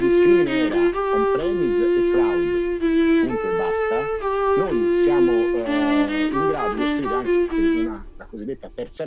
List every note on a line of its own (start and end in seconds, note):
0.00 0.46 F4
0.46 0.70 D#4
0.72 0.93 F4
0.93 1.40 G4
1.41 2.80 F4
2.80 3.27 E4
3.29 4.21 A4
4.21 4.67 G4
4.70 5.63 F4
5.66 6.08 D4
6.08 6.32 D#4
6.32 6.55 G4
6.58 6.77 G#4
6.77 7.00 D4
7.03 7.25 G4
7.25 7.48 F4
7.50 7.97 E4